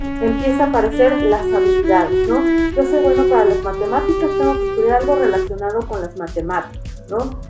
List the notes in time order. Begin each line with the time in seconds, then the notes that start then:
0.00 C#4
0.91 D4
1.38 F#4
1.83 E4
2.05 F#4
2.28 E4
2.72 F#4
3.63 G4
5.00 F#4